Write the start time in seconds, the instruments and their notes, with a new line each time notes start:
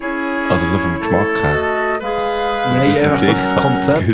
0.00 bassoon C#4, clarinet E4, oboe G#4, flute C#5
1.00 bassoon A3, oboe A4
1.48 clarinet F#4, flute D#5
1.99 bassoon G#3, clarinet G#4, oboe B4, flute F5
2.98 bassoon F#3, clarinet C#4, oboe A#4, flute F#5